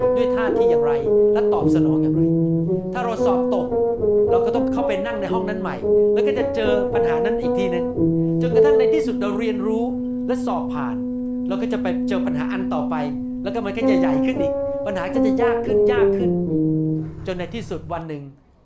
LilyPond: \new Staff \with { instrumentName = "tuba" } { \time 4/4 \tempo 4 = 113 b4 ais4 gis4 dis4 | e4 fis4 b4 ais8 gis8 | ais8 c'8 cis'4 fis4 gis4 | cis'8 b8 ais4 b4 e4 |
a4 b2.~ | b1~ | b2 c'4 cis'4~ | cis'8 c'8 ais8 gis8 g8 f8 dis4 | }